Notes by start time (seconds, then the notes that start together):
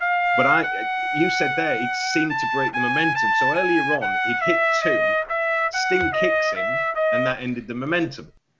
0.00 F5
0.62 F#5
2.29 A5
2.73 G#5
3.15 A5
3.55 G#5
4.00 F#5
4.41 E5
4.81 D#5
5.29 E5
5.73 F#5
6.12 D#5
6.55 E5
6.94 D#5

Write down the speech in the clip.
But I, you said there, it seemed to break the momentum. So earlier on, he'd hit two, Sting kicks him, and that ended the momentum.